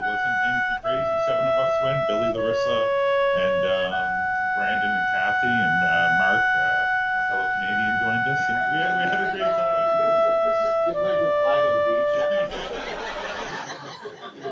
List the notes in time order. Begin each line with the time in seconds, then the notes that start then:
0.00 F#5
0.83 E5
2.34 C#5
3.90 F#5
9.39 E5
10.93 D5